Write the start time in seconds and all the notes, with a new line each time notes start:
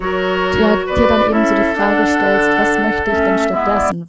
0.00 F#3 F#4 A#4 C#5
0.86 B3 B4 D5
1.29 C#4 E4 A4 E5
1.75 D4 F#5
2.19 D3
3.05 A3 C#4 E5
3.51 G#3 B3 E4
3.71 D5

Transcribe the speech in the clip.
der, dir dann eben so die Frage stellst, was möchte ich denn stattdessen?